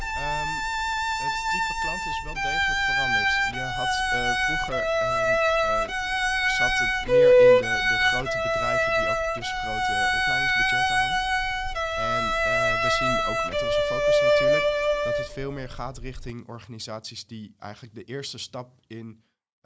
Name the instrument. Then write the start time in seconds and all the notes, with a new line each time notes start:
violin
0.00 A5
2.35 G5
3.53 F#5
4.71 E5
5.88 F#5
7.07 B4
7.63 F#5
8.25 E5
9.41 F#5
11.74 E5
13.51 D5